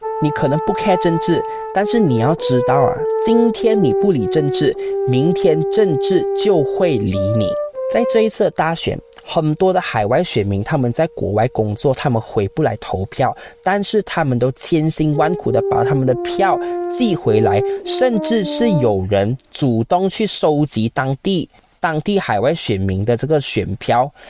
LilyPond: \new Staff \with { instrumentName = "horn" } { \time 4/4 \tempo 4 = 101 a'2. gis'8 a'8 | b'4 a'4 g'4 fis'4 | g'1 | d''4 c''4 ais'2~ |
ais'1~ | ais'1~ | ais'4. gis'8 g'4 f'4~ | f'4 g'4 f'8 dis'8 d'4 | }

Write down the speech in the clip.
你可能不 care 政治，但是你要知道啊，今天你不理政治，明天政治就会理你。在这一次大选，很多的海外选民他们在国外工作，他们回不来投票，但是他们都千辛万苦的把他们的票寄回来，甚至是有人主动去收集当地当地海外选民的这个选票，